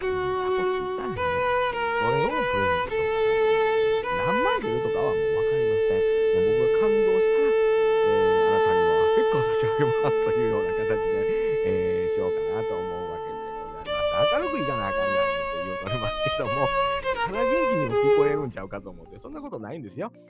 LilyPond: \new Staff \with { instrumentName = "violin" } { \time 4/4 \tempo 4 = 104 fis'2 b'4 ais'4 | b'4 a'2 b'4 | a'1~ | a'1~ |
a'1~ | a'1 | d''4 cis''2~ cis''8 dis''8~ | dis''8 cis''4 c''16 ais'16 c''4 gis'4 | }